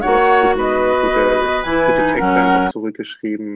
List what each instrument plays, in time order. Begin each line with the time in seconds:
0.00 bassoon A#3, clarinet F#4, oboe C#5, flute F#5
0.56 bassoon B3, oboe B4, flute D#5
1.63 bassoon E3, clarinet E4, flute G#5
1.94 clarinet D#4
2.16 bassoon F#3, clarinet C#4, oboe A#4, flute F#5